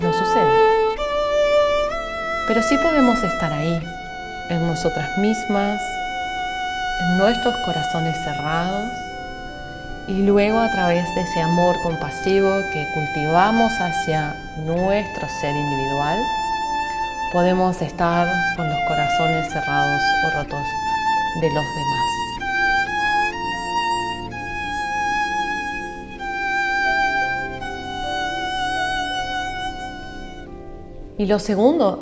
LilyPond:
\new Staff \with { instrumentName = "violin" } { \time 4/4 \tempo 4 = 63 a'4 d''4 e''2 | fis''1~ | fis''2. g''8 a''8~ | a''8 g''2. a''8~ |
a''2. g''8 f''8~ | f''8 g''4 a''4 ais''4 g''8 | gis''8 ais''4 gis''2 g''8~ | g''4 fis''2. | }